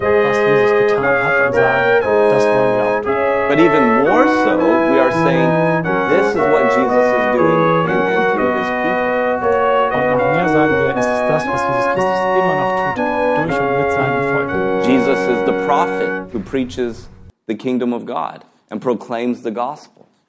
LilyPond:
<<
  \new Staff \with { instrumentName = "trumpet" } { \time 4/4 \tempo 4 = 118 dis''2 f''4 g''4 | gis''2 e''2 | fis''4 gis''2~ gis''8 fis''8~ | fis''8 e''4 dis''4 cis''4 fis''8~ |
fis''8 dis''2 cis''4 dis''8 | f''8 fis''4 gis''2 ais''8~ | ais''4. gis''4 f''4.~ | f''8 fis''2.~ fis''8 | }
  \new Staff \with { instrumentName = "horn" } { \time 4/4 c''2 cis''2 | c''2 cis''2 | b'2.~ b'8 ais'8 | c''8 cis''4 b'2 ais'8~ |
ais'8 b'2 cis''4 b'8~ | b'8 ais'4 dis''4 cis''4.~ | cis''4. b'4 gis'4.~ | gis'8 ais'2.~ ais'8 | }
  \new Staff \with { instrumentName = "trombone" } { \time 4/4 gis'2. ais'4 | dis'2 gis'4 a'4 | fis'4 e'4. dis'4 cis'8~ | cis'8 fis'2 gis'4 cis'8 |
fis'1~ | fis'2~ fis'8 f'4 fis'8~ | fis'4. d'4 cis'4.~ | cis'1 | }
  \new Staff \with { instrumentName = "tuba" } { \time 4/4 gis2 cis'4 ais4 | gis2 cis'2 | dis'4 e'4 e4. fis8 | gis8 ais4 b4 e4 fis8~ |
fis8 b2 ais4 b8 | cis'8 dis'8 cis'8 b4 cis'4 fis8~ | fis4. b4 cis'4 cis8~ | cis8 fis2.~ fis8 | }
>>